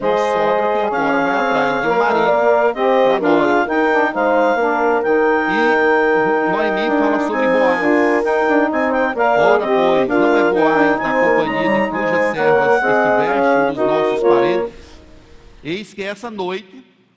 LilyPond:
<<
  \new Staff \with { instrumentName = "clarinet" } { \time 4/4 \tempo 4 = 131 dis''2 f''2~ | f''2 dis''4 f''4 | g''4 f''2 g''4~ | g''1 |
gis''2 g''4 gis''8 g''8 | f''4 dis''4 f''4 g''4 | gis''4 ais''4 gis''4 fis''4~ | fis''4 f''4 dis''4 cis''4 | }
  \new Staff \with { instrumentName = "horn" } { \time 4/4 c''2 cis''2~ | cis''8 dis''8 d''4 c''4 ais'8 gis'8 | ais'4 c''4 ais'2~ | ais'1 |
c''4 ais'2 dis''8 c''8 | d''4 c''4 ais'2 | c''4 cis''4 c''4 cis''4 | dis''4 cis''4 ais'2 | }
  \new Staff \with { instrumentName = "saxophone" } { \time 4/4 gis'1 | ais'2 g'4 f'4 | dis'8 d'8 dis'4 d'4 dis'4~ | dis'1~ |
dis'4 f'4 dis'2 | ais'8 gis'8 g'4 f'4 dis'4~ | dis'2. ais'4 | gis'2 fis'4 f'4 | }
  \new Staff \with { instrumentName = "bassoon" } { \time 4/4 gis2 cis'4 c'4 | ais8 a8 ais4 c'4 d'4 | dis'4 gis4 ais4 dis4~ | dis2 dis'4 d'4 |
c'4 d'4 dis'8 d'8 c'4 | ais4 c'4 d'4 dis'8 d'8 | c'8 ais8 gis8 g8 gis4 ais4 | c'4 cis'4 dis'4 ais4 | }
>>